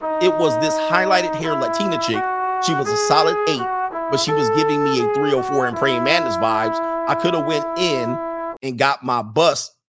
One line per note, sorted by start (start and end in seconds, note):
0.01 1.43 D#4
1.43 2.14 E4
2.14 2.85 F#4
2.85 3.56 G#4
3.58 3.91 F#4
3.91 4.27 E4
4.27 4.98 A4
4.98 5.34 G#4
5.36 5.72 F#4
5.72 8.57 E4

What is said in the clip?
It was this highlighted hair Latina chick. She was a solid eight, but she was giving me a 304 and praying madness vibes. I could have went in and got my bus